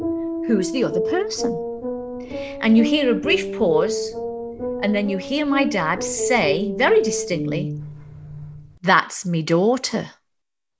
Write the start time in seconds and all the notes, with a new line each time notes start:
0.00 E4
0.89 A3
1.38 A#3
1.81 B3
2.30 C#4
2.75 D4
3.22 G3
3.67 A3
4.11 A#3
4.59 B3
5.04 C#4
5.49 D4
5.71 C#4
5.96 B3
6.16 A3
6.43 G3
6.86 A3
7.31 D3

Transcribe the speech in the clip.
Who's the other person? And you hear a brief pause, and then you hear my dad say very distinctly, That's me daughter.